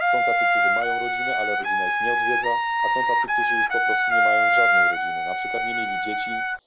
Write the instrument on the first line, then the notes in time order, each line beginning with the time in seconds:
trumpet
0.00 F5
0.81 F#5
1.63 G#5
2.43 A#5
3.27 G#5
3.70 F#5
4.11 F5
4.92 F#5